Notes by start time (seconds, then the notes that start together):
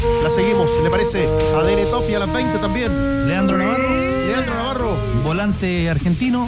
0.00 A#3
1.14 D#3
2.24 D#4
2.82 C#4
3.36 C4
4.46 G#3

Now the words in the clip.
La seguimos, ¿le parece? ADN Top y a las 20 también. Leandro Navarro. Leandro Navarro. Volante argentino.